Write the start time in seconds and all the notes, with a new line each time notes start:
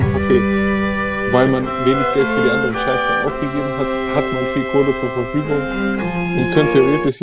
0.00 G3 G4 B4 D5
1.62 C4 C5 E5
1.92 B3
2.17 A3 A4 F5
2.72 B3 G4 D5 G5
3.26 C4 C5 E5
5.44 G#3 C4 F5
5.72 G3
5.97 F3 F4 G#5
6.54 A#3 C#5